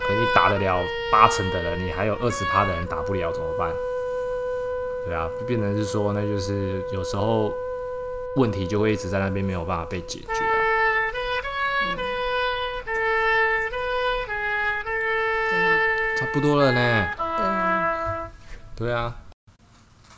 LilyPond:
\new Staff \with { instrumentName = "oboe" } { \time 4/4 \tempo 4 = 105 b'4 ais'2. | cis''4 b'2.~ | b'1~ | b'1~ |
b'2 a'4. b'8 | cis''4 b'4. a'4. | b'4 gis'4 a'2~ | a'4 gis'4 e'2 | }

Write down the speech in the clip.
可你打得了八成的人，你还有二十趴的人打不了怎么办？对啊，变成是说，那就是有时候问题就会一直在那边没有办法被解决啊。嗯。怎样？差不多了呢。对啊。对啊。